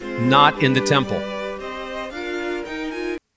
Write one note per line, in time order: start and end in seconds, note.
0.00 0.54 G#3
0.00 0.53 C4
0.00 0.53 F4
0.00 0.55 C5
0.54 1.59 G3
0.54 1.06 D4
0.54 1.06 G4
0.54 1.02 B4
1.02 2.12 G4
1.02 1.59 B4
1.02 1.55 D5
1.59 2.10 C4
1.59 2.12 C5
1.59 2.10 D#5
2.10 2.63 D4
2.10 2.66 F4
2.10 3.18 A#4
2.10 2.63 F5
2.65 2.92 D#4
2.65 3.18 D#4
2.65 2.90 G5
2.90 3.18 F4
2.90 3.17 G#5